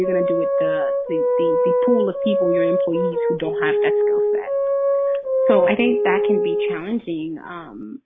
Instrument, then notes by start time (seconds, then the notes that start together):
horn
0.00 C#5
1.05 B4
2.11 C#5
2.91 B4
3.12 A#4
3.42 G#4
4.43 C#5
5.23 C5
5.75 G#4